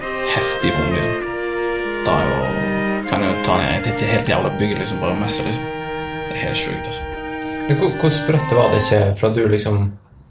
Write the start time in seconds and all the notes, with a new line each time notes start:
0.00 C4 G4 C5 D#5
0.31 A#3
0.59 A3 F4 F5
0.91 D#5
1.21 A#3 A#4 D5
1.83 G#3
2.41 G3 D#4 D#5
3.03 G#3 C5 F5
3.64 A#3 D4 A#4
4.24 D#3 D#4 G5
7.13 D#4
7.91 D4
8.32 C4 C5 A5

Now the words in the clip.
heftig bom, liksom. Er jo, kan jo ta ned et, helt jævla bygg liksom, bare messe, liksom. Det er helt sjukt, altså. Men hvor, hvor sprøtt var det ikke fra du liksom